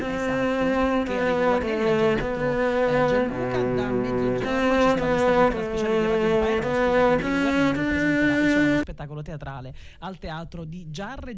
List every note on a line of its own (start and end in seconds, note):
0.00 1.06 C4
1.06 1.62 B3
1.62 2.17 A3
2.21 3.29 B3
3.29 4.40 B2
4.44 4.98 C4
4.98 5.52 B3
5.52 6.62 A3
6.62 7.18 B3
7.22 7.75 C#4
7.75 8.83 D4